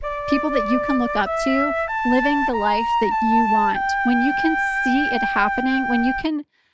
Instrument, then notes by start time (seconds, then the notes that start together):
flute
0.02 D5
1.25 E5
1.87 A5
2.52 A#5
3.11 A5
3.74 G5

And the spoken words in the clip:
people that you can look up to, living the life that you want. When you can see it happening, when you can